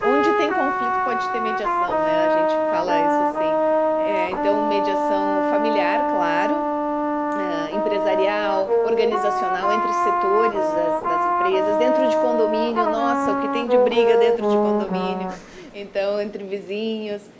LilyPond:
\new Staff \with { instrumentName = "trombone" } { \time 4/4 \tempo 4 = 125 gis'4 fis'2~ fis'8 f'8 | dis'2 d'4 dis'4~ | dis'4 d'2.~ | d'1 |
dis'2 ais4 fis'4 | f'2 dis'4 f'4 | dis'2~ dis'8 f'16 dis'16 cis'4~ | cis'8 b8 ais4 gis4 fis4 | }